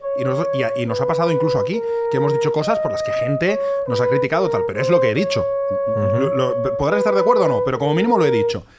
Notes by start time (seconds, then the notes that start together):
0.00 C#5
0.86 B4
1.72 A#4
2.58 D#5
3.45 C#5
3.86 B4
4.30 A#4
4.74 C5
5.15 C#5
6.86 B4
7.73 A#4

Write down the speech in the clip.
Y nos, y, nos ha pasado incluso aquí que hemos dicho cosas por las que gente nos ha criticado, tal, pero es lo que he dicho. Lo- lo- podrás estar de acuerdo o no, pero como mínimo lo he dicho.